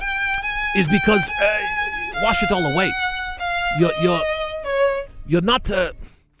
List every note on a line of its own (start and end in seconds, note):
0.00 0.42 G5
0.42 0.85 G#5
0.87 1.28 G5
1.28 2.12 G#5
2.13 2.53 F5
2.53 3.38 F#5
3.39 3.80 F5
3.80 4.64 D#5
4.64 5.06 C#5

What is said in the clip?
is because uh, wash it all away. You're you're you're not uh,